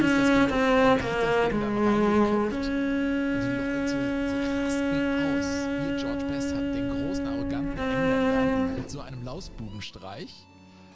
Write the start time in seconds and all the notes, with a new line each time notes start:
0.00 C#4
0.49 C4
1.00 A#3
1.51 G#3
2.50 C#4
7.76 C4